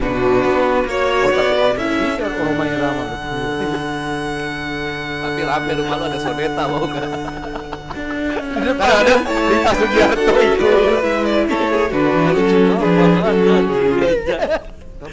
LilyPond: <<
  \new Staff \with { instrumentName = "violin" } { \time 4/4 \tempo 4 = 136 b'2 cis''4 d''4 | e''4 fis''2.~ | fis''1~ | fis''1~ |
fis''1 | gis''4 a''4 g''4 fis''8 e''8 | d''4 e''8 d''8 cis''4 b'4 | a'4 b'4 a'4 gis'4 | }
  \new Staff \with { instrumentName = "violin" } { \time 4/4 fis'2 cis''4. b'8 | a'1~ | a'1~ | a'1~ |
a'1 | b'4 cis''4 b'4 a'4 | b'2 a'8 gis'8 fis'4~ | fis'4 gis'4 fis'4. f'8 | }
  \new Staff \with { instrumentName = "viola" } { \time 4/4 d'2 fis'2 | e'4 d'2.~ | d'1~ | d'1~ |
d'1~ | d'4 e'4 d'8 e'8 fis'4~ | fis'4 e'2 d'4 | cis'4 d'4 cis'2 | }
  \new Staff \with { instrumentName = "cello" } { \time 4/4 b,4 b4 ais4 b4 | cis'4 d'2 d4~ | d1~ | d1~ |
d2 d'4 cis'4 | b4 a4 b8 cis'8 d'8 cis'8 | b8 a8 gis4 a4 d8 e8 | fis4 f4 fis4 cis4 | }
>>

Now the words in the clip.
rumah. Oh ntar gua panggil ya. Iya Roma Irama lu panggil. Tapi rame rumah lu ada soneta mau gak? Kadang-kadang di tas Sugiarto ikut. Kalau cuma makanan di meja, nggak